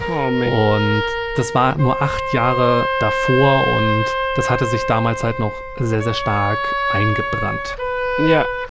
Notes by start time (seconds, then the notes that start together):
0.00 A#4
1.78 C5
5.98 C#5
7.78 B4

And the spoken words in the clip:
Oh, und das war nur acht Jahre davor und das hatte sich damals halt noch sehr, sehr stark eingebrannt. Ja,